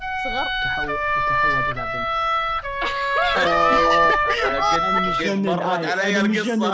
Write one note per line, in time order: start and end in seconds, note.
0.00 0.87 F#5
0.87 1.74 D5
1.75 2.62 E5
2.62 3.49 C#5
3.49 4.36 D5
4.37 5.23 E5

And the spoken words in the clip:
صغر وتحول وتحول إلى بنت. أنا قد مرت علي القصة.